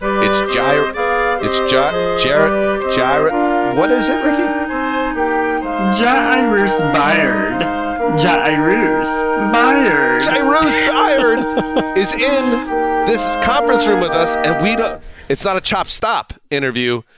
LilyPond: <<
  \new Staff \with { instrumentName = "flute" } { \time 4/4 \tempo 4 = 128 d''4 dis''4 f''4 dis''8 d''8 | dis''4 d''4 dis''4 f''4 | g''2 gis''4 g''4 | f''2 g''8 f''8 dis''4 |
f''2 g''2~ | g''1~ | g''2 gis''4 g''4 | f''2 dis''2 | }
  \new Staff \with { instrumentName = "oboe" } { \time 4/4 b'4 c''4 d''4 c''4~ | c''4 b'4 c''4 ais'4~ | ais'2 c''4 g'4 | c''4 ais'2. |
c''4 ais'2.~ | ais'1~ | ais'2 c''4 g'4 | c''4 ais'8 gis'8 g'2 | }
  \new Staff \with { instrumentName = "clarinet" } { \time 4/4 g'2 gis'4 g'4 | gis'4 g'2 f'4 | dis'1~ | dis'4 d'4 dis'8 d'8 dis'4~ |
dis'4 d'4 dis'2~ | dis'1~ | dis'1~ | dis'4 d'4 ais2 | }
  \new Staff \with { instrumentName = "bassoon" } { \time 4/4 g4 c'4 b4 c'4 | f4 g4 c'4 d'4 | dis'4 d'4 c'4 ais4 | gis4 ais4 dis4 g4 |
gis4 ais4 dis2~ | dis1~ | dis4 dis'4 c'4 ais4 | gis4 ais4 dis2 | }
>>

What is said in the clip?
It's Jair. It's Jar- Jarrett. Jarrett. What is it, Ricky? Jairus Byrd. Jairus Byrd. Jairus Byrd is in this conference room with us, and we don't. It's not a chop stop interview.